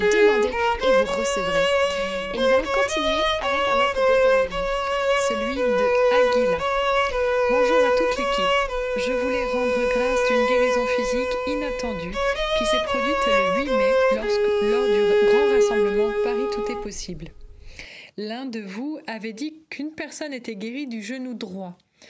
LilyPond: \new Staff \with { instrumentName = "violin" } { \time 4/4 \tempo 4 = 114 gis'4 ais'8 c''8 cis''2~ | cis''8 c''8 cis''8 dis''4 cis''4 c''8~ | c''8 cis''2 b'4.~ | b'8 cis''4 b'2 cis''8~ |
cis''8 b'2.~ b'8~ | b'2. cis''8 dis''8~ | dis''8 cis''4. c''4 gis'4~ | gis'1 | }